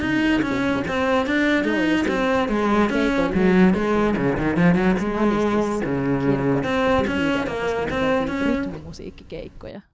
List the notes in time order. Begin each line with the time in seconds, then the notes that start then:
0.00 D#4
0.42 C#4
0.87 C4
1.26 D4
1.64 D#4
2.07 C4
2.48 G#3
2.89 C#4
3.34 F#3
3.74 G#3
4.16 C#3
4.37 D#3
4.56 F3
4.74 F#3
4.99 G#3
5.84 C#3
6.63 C4
7.07 C#4
7.46 A#3
7.89 C4
8.27 C#4